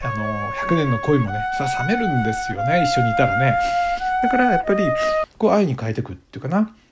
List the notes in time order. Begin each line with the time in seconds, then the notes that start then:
0.01 C#5
1.26 F#5
2.56 F5
3.98 F#5
4.63 D#5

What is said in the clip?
あの100年の恋もねそれは冷めるんですよね。一緒にいたらね。だからやっぱりこう愛に変えてくっていうかな。